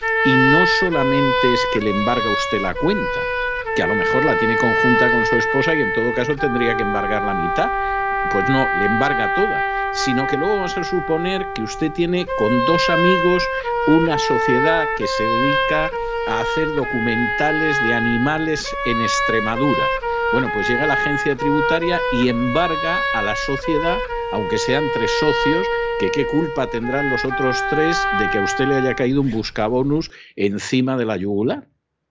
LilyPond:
\new Staff \with { instrumentName = "oboe" } { \time 4/4 \tempo 4 = 66 a'4 b'4 cis''4 b'4 | a'2. g'4~ | g'1~ | g'4. c''4. ais'8 a'8~ |
a'8 c''4 ais'4 gis'4.~ | gis'8 cis''4 c''8 ais'8 gis'4 ais'8 | b'8 cis''4. b'8 ais'4.~ | ais'4. gis'8 g'2 | }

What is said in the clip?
y no solamente es que le embarga usted la cuenta, que a lo mejor la tiene conjunta con su esposa y en todo caso tendría que embargar la mitad. Pues no, le embarga toda, sino que luego vamos a suponer que usted tiene con dos amigos una sociedad que se dedica a hacer documentales de animales en Extremadura. Bueno, pues llega la agencia tributaria y embarga a la sociedad, aunque sean tres socios, que qué culpa tendrán los otros tres de que a usted le haya caído un buscabonus encima de la yugular.